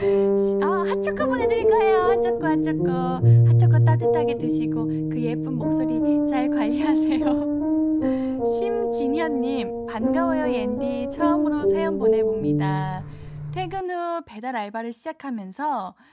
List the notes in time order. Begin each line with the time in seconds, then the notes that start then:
0.00 G3
1.18 C4
1.39 A#3
1.61 A3
2.03 A#3
2.39 D#3
2.78 F3
3.21 A#2
4.00 A#3
4.39 D#3
5.61 D#4
6.00 D4
6.79 D#4
7.20 D4
7.60 D#4
8.01 C4
8.39 A#3
10.01 C4
10.42 B3
10.76 C#4
11.19 D4
11.61 G3
12.00 A3
12.40 D3